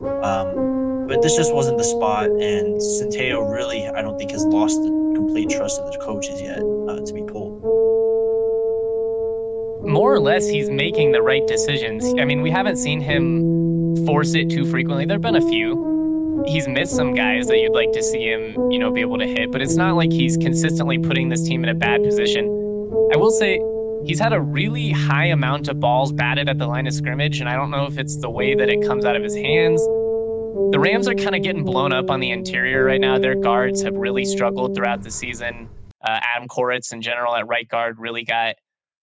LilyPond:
\new Staff \with { instrumentName = "tuba" } { \time 4/4 \tempo 4 = 55 cis'8 c'8 ais4 gis4 cis'4 | dis'4 cis'4 gis4 a4~ | a4 gis4 a4 b4 | e2 e'8 dis'8 cis'8 b8 |
a4 b4 e2 | gis4 a4 d2~ | d2 gis4 a4 | g4 fis4 g2 | }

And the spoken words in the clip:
Um, but this just wasn't the spot. And Centeio really, I don't think, has lost the complete trust of the coaches yet uh, to be pulled. More or less, he's making the right decisions. I mean, we haven't seen him force it too frequently. There have been a few, he's missed some guys that you'd like to see him, you know, be able to hit, but it's not like he's consistently putting this team in a bad position. I will say he's had a really high amount of balls batted at the line of scrimmage, and I don't know if it's the way that it comes out of his hands. The Rams are kind of getting blown up on the interior right now. Their guards have really struggled throughout the season. Uh, Adam Koritz in general at right guard really got